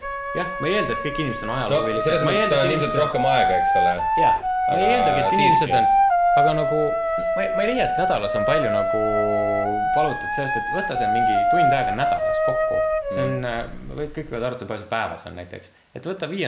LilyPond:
\new Staff \with { instrumentName = "flute" } { \time 4/4 \tempo 4 = 143 cis''1 | dis''2.~ dis''8 fis''8~ | fis''8 g''4 a''4 fis''4.~ | fis''8 a''4 g''4 f''4 e''8~ |
e''2~ e''8 fis''4 dis''8~ | dis''8 e''2~ e''8 fis''4 | gis''2 fis''4 f''4 | fis''8 f''8 dis''2 cis''4 | }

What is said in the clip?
jah, ma ei eelda, et kõik inimesed on no ajaloohuvilised. selles mõttes tal on ilmselt rohkem aega, eks ole. jah, ma ei eeldagi, et siiski. inimesed on, aga nagu ma ei, ma ei leia, et nädalas on palju nagu palutud sellest, et võta see mingi tund aega nädalas kokku. see on mm., võid, kõik võivad arutada, palju see päevas on näiteks, et võta vii